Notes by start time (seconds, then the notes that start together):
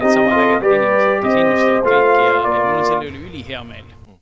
0.00 C4 D#4 G4 D#5
0.30 F4 A4
0.61 G3 G4 B4 D5
1.22 C4 C5 D#5
1.84 A3 F4 F5
2.43 A#3 A#4 D5